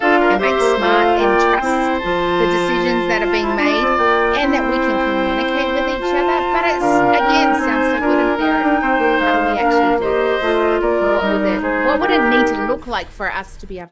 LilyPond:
<<
  \new Staff \with { instrumentName = "flute" } { \time 4/4 \tempo 4 = 150 f''4 e''4 f''4 g''4~ | g''4 a''2.~ | a''2 g''2~ | g''2. a''4~ |
a''4 f''4 g''4 gis''4~ | gis''4 g''2 f''4~ | f''4 dis''2 d''4 | dis''8 d''8 c''4 ais'2 | }
  \new Staff \with { instrumentName = "oboe" } { \time 4/4 a'8 ais'8 c''2 d''4 | c''1~ | c''4 d''2 c''4~ | c''1~ |
c''4 ais'2 c''4 | ais'2 c''2 | ais'4 c''2 ais'4~ | ais'4 gis'4 g'2 | }
  \new Staff \with { instrumentName = "clarinet" } { \time 4/4 f'4 g'4 f'2 | e'4 f'2.~ | f'2. e'4~ | e'2. f'4~ |
f'2 dis'2 | f'4 dis'2. | d'4 g'4 f'2 | dis'1 | }
  \new Staff \with { instrumentName = "bassoon" } { \time 4/4 d'4 c'8 ais8 a4 ais4 | c'4 f2. | f'8 e'8 d'8 c'8 ais4 c'4~ | c'2. f'4~ |
f'4 d'4 cis'4 c'4 | d'4 dis'8 d'8 c'8 ais8 gis4 | ais2 a4 ais8 gis8 | g4 gis4 dis2 | }
>>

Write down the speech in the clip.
and make smart and trust the decisions that are being made and that we can communicate with each other. But it's Mm. again sounds so good in theory. How do we actually do this? What would it what would it need to look like for us to be able